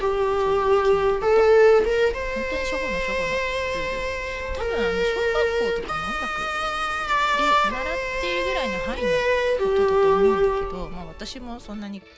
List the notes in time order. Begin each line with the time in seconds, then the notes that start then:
0.00 G4
1.21 A4
1.85 A#4
2.13 C5
4.60 A#4
5.88 D#5
7.08 D5
7.70 C5
8.96 B4
9.58 G4